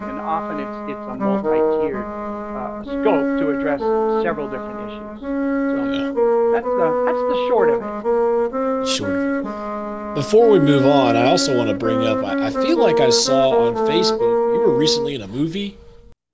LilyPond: \new Staff \with { instrumentName = "bassoon" } { \time 4/4 \tempo 4 = 127 gis2~ gis8 g8 dis4 | gis2 cis'2 | a4 gis2 cis'4~ | cis'4 ais4 b2 |
ais8 gis8 ais4 c'4 cis'4 | gis2 cis'2~ | cis'4 c'4 cis'8 c'8 ais4 | c'8 ais8 a4 ais2 | }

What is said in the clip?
And often it's it's a multi-tiered uh, scope to address several different issues. So yeah. that's the that's the short of it. The short of it. Before we move on, I also want to bring up. I, I feel like I saw on Facebook you were recently in a movie,